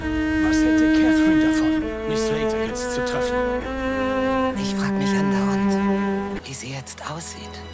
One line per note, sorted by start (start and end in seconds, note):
0.00 1.81 D#4
1.81 2.69 A3
2.69 3.60 B3
3.64 4.53 C4
4.53 6.35 G3